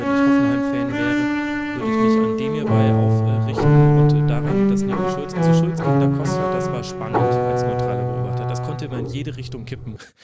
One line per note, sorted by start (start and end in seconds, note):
0.00 0.90 C#4
0.90 1.80 D4
1.80 2.68 A3
2.68 3.57 A2
3.61 4.48 D3
4.48 4.93 G3
4.95 5.36 F#3
5.36 5.81 E3
5.82 6.25 C#3
6.25 7.14 F#3
7.17 8.96 B2